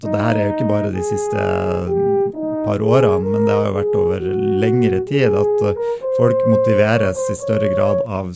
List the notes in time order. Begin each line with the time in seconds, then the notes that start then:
0.02 D#4
0.92 G#4
1.86 G4
2.33 D#4
2.78 G#4
3.22 A#4
3.71 G#4
4.17 F#4
5.06 G#4
5.76 A#4
6.01 C5
6.91 C#5
7.15 C5
7.38 C#5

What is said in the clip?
og det her er jo ikke bare de siste par årene, men det har jo vært over lengre tid, at eh, folk motiveres i større grad av